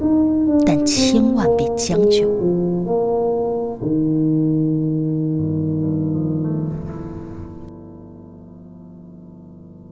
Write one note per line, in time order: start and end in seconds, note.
0.00 0.46 D#4
0.46 0.94 D4
0.95 1.40 C4
1.40 1.88 A#3
1.90 2.38 G#3
2.39 2.85 F3
2.85 3.81 A#3
3.81 6.67 D#3